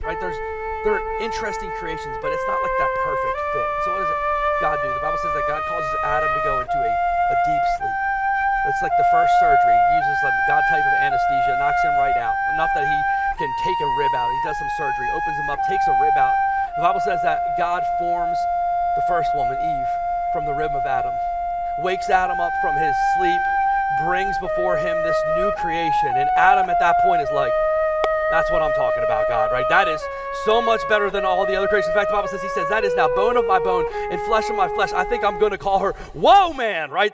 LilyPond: \new Staff \with { instrumentName = "flute" } { \time 4/4 \tempo 4 = 54 a'2 c''4 d''4~ | d''4 dis''4 f''4 g''4 | f''4 g''4 f''4 g''4 | ais''4 gis''4 g''4 f''4~ |
f''1 | g''2 dis''4 gis''8 fis''8 | f''8 dis''2~ dis''8 cis''4 | dis''4 cis''8 b'8 ais'8 gis'4. | }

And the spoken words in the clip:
right? There's, they're interesting creations, but it's not like that perfect fit. And so what does God do? The Bible says that God causes Adam to go into a, a deep sleep. It's like the first surgery. He uses like God type of anesthesia, knocks him right out, enough that he can take a rib out. He does some surgery, opens him up, takes a rib out. The Bible says that God forms the first woman, Eve, from the rib of Adam, wakes Adam up from his sleep, brings before him this new creation. And Adam at that point is like, that's what I'm talking about, God, right? That is so much better than all the other creations. In fact, the Bible says, He says, That is now bone of my bone and flesh of my flesh. I think I'm going to call her, Whoa, man, right?